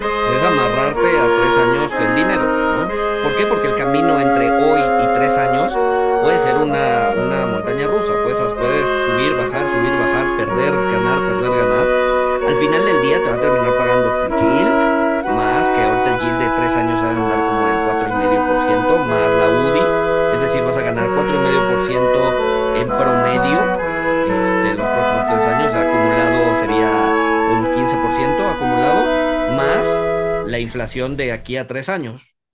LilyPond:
<<
  \new Staff \with { instrumentName = "flute" } { \time 4/4 \tempo 4 = 63 dis''4 cis''4 dis''2 | f''2 fis''4 f''8 dis''8~ | dis''2 cis''2 | dis''4 cis''4 dis''4 e''4 |
fis''4 gis''4 fis''2 | e''2 cis''4 dis''8 cis''8 | b'2 e''2 | fis''8 gis''16 a''16 gis''4 fis''8 e''4. | }
  \new Staff \with { instrumentName = "oboe" } { \time 4/4 c''4 ais'4 gis'8 ais'8 c''4 | cis''1~ | cis''4 c''4 gis'4 ais'4 | b'4 cis''4 b'4 ais'4 |
b'2 cis''4 b'4~ | b'2 ais'4 b'4 | e'8 fis'8 gis'8 a'8 b'8 a'8 gis'4 | cis''4 b'2. | }
  \new Staff \with { instrumentName = "clarinet" } { \time 4/4 gis'4 f'4 dis'4 gis'4~ | gis'2 fis'8 gis'8 ais'4 | gis'4 fis'4 f'4 fis'4~ | fis'2. e'4 |
fis'4 e'2 dis'4 | gis'2 fis'2 | b4 e'4 b4 e'4~ | e'2 dis'4 gis'4 | }
  \new Staff \with { instrumentName = "bassoon" } { \time 4/4 gis4 ais4 c'4 gis4 | cis'4 c'4 ais4 gis8 fis8 | gis2 cis4 fis4 | b4 ais4 b4 cis'4 |
dis'4 e'4 a4 b4 | e2 fis4 b8 a8 | gis8 fis8 e8 fis8 gis8 a8 b4 | a4 b2 e4 | }
>>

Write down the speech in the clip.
pues es amarrarte a tres años el dinero, ¿no? ¿Por qué? Porque el camino entre hoy y tres años puede ser una, una montaña rusa, puedes, puedes subir, bajar, subir, bajar, perder, ganar, perder, ganar. Al final del día te va a terminar pagando tu yield, más que ahorita el yield de tres años va a andar como en cuatro y medio por ciento, más la UDI, es decir, vas a ganar cuatro y medio por ciento en promedio este, los próximos tres años, acumulado sería un 15% acumulado, más la inflación de aquí a tres años,